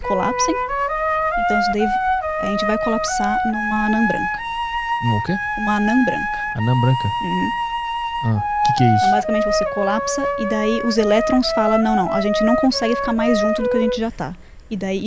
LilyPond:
\new Staff \with { instrumentName = "flute" } { \time 4/4 \tempo 4 = 137 b'4. cis''8 dis''4 f''4 | fis''4 dis''2 fis''4 | gis''2 ais''2 | gis''2. ais''4~ |
ais''2. gis''4 | fis''4 dis''4 cis''2~ | cis''4 dis''4 e''4 fis''8 e''8 | dis''4 cis''4 dis''4 b'4 | }